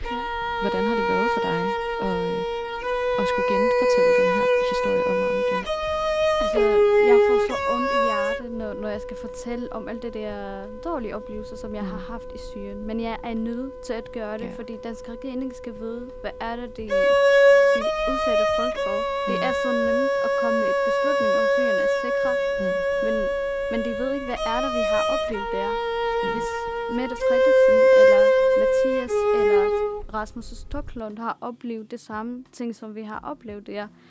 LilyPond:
\new Staff \with { instrumentName = "violin" } { \time 4/4 \tempo 4 = 64 ais'2. b'4~ | b'2 dis''4 gis'4 | cis''4 b'2.~ | b'1~ |
b'2 cis''4 dis''4 | cis''1~ | cis''2 dis''4 ais'4~ | ais'4 c''2 gis'4 | }